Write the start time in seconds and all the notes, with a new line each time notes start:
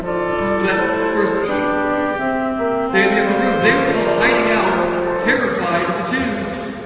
0.00 F3 F4 A4 D5
0.39 G3
0.74 A3 E4 C5
1.45 B3 D4 G4 D5
2.16 C4 E5
2.58 A#3
2.88 A3 C5 F5
3.24 G3
3.61 F3 F4
3.93 A#3 D5
4.30 A#4
4.67 F3 C5
5.03 A4
5.19 D#4